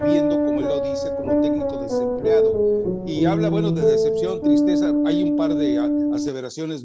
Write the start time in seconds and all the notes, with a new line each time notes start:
0.00 D4
0.61 C#4
1.26 D4
1.58 C#4
1.89 B3
2.22 A3
2.53 G#3
2.84 F#3
3.17 E3
3.79 A3
4.42 D4